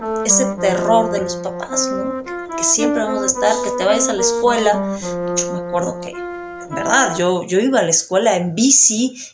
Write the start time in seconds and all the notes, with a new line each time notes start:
0.00 A3
0.27 G3
0.56 F3
1.67 C4
2.25 F4
2.48 E4
2.77 D4
3.05 C4
3.33 B3
3.87 C4
4.16 A#3
4.44 G#3
4.71 G3
5.01 F3
6.11 F4
6.70 E4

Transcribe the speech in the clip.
ese terror de los papás, ¿no? Que, siempre vamos a estar, que te vayas a la escuela. Yo me acuerdo que, en verdad, yo, yo iba a la escuela en bici,